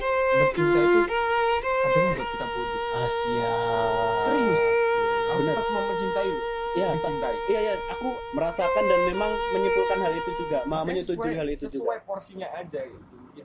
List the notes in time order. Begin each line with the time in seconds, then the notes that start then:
0.00 C5
0.56 F4
1.08 A#4
1.62 C5
2.18 A#4
8.59 C5
9.12 A#4